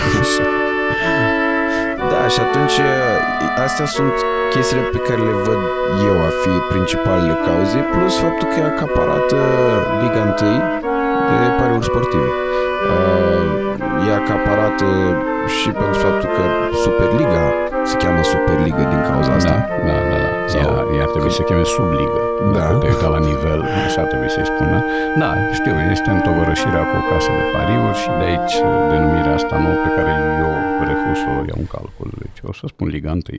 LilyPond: <<
  \new Staff \with { instrumentName = "flute" } { \time 4/4 \tempo 4 = 61 d''4 e''4 fis''4 e''4~ | e''4 dis''2 e''4~ | e''4 dis''4 e''4 fis''4 | d''2 c''2 |
dis''4 d''4 c''4 dis''4~ | dis''4 d''2. | g''1 | f''2 g''2 | }
  \new Staff \with { instrumentName = "oboe" } { \time 4/4 a'2 d''2 | cis''4 b'2. | a'4 b'2 cis''4 | b'2 g'4. a'8 |
ais'8 c''8 ais'8 gis'8 g'4 f'8 g'8 | a'4 ais'2.~ | ais'2. c''4~ | c''4 ais'2. | }
  \new Staff \with { instrumentName = "clarinet" } { \time 4/4 fis'4 e'4 fis'4 b4 | fis'2. e'4~ | e'4 fis'4 e'8 dis'8 cis'4 | fis'4 g'4 dis'2 |
g'8 f'4. dis'8 d'8 c'4 | f'1 | dis'1~ | dis'4 d'4 dis'4 d'4 | }
  \new Staff \with { instrumentName = "bassoon" } { \time 4/4 d'4 cis'4 b8 a8 gis4 | ais4 b2 e'8 d'8 | c'8 cis'8 b8 a8 gis4 ais4 | b4 g4 c'2 |
g8 a8 ais8 b8 c'8 ais8 a8 g8 | f4 ais2 ais,4 | dis2 dis'8 d'8 c'8 ais8 | gis8 f8 ais4 dis2 | }
>>